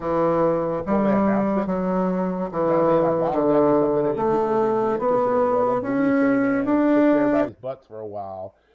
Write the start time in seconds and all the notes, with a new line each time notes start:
0.00 E3
0.86 G3
1.66 F#3
2.51 E3
3.31 D3
4.16 A3
4.98 B3
5.81 C#4
6.64 D4